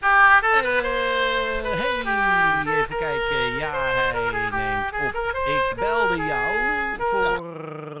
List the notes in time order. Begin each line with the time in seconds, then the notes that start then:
0.02 G4
0.42 A4
0.63 B4
0.82 C5
1.63 B4
2.04 G4
2.65 A4
2.90 A#4
3.72 C5
4.13 A#4
4.32 G#4
4.51 G4
4.92 G#4
5.14 A#4
5.33 C5
5.77 A#4
6.18 G#4
6.99 A#4